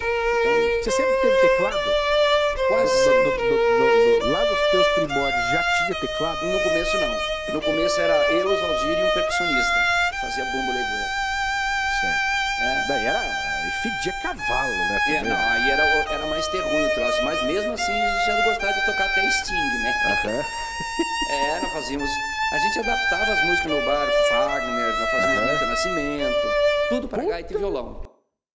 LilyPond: \new Staff \with { instrumentName = "violin" } { \time 4/4 \tempo 4 = 71 ais'4 c''4 d''4 c''4 | ais'4 d''4 f''4 dis''4~ | dis''4 d''4 dis''4 f''4 | g''1~ |
g''4 gis''4 g''4 dis''4~ | dis''4 f''4 g''4 gis''4 | ais''2 a''4 g''4 | d''4 e''2 d''4 | }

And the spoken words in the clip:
Então, Você sempre teve teclado? quase No- sempre. no- no- lá nos teus primórdios já tinha teclado? No começo, não. No começo era eu, Oswaldir e um percussionista, que fazia bumbo legueiro. Certo. É. Daí era. E fedia cavalo, né? É, também. não, aí era, era mais ter ruim o troço. Mas mesmo assim, a gente já gostava de tocar até Sting, né? Aham. É, nós fazíamos. A gente adaptava as músicas no bar, Fagner, nós fazíamos Aham. Milton Nascimento, tudo para Puta! gaita e violão.